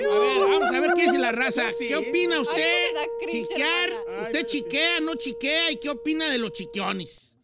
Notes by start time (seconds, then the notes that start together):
0.00 G#4
0.32 G4
0.65 F4
1.27 A#4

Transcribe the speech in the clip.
yo. A ver, vamos a ver qué dice la raza. Sí. ¿Qué opina usted? Chiquear. Ay, ¿Usted no, chiquea, no chiquea? ¿Y qué opina de los chiquiones?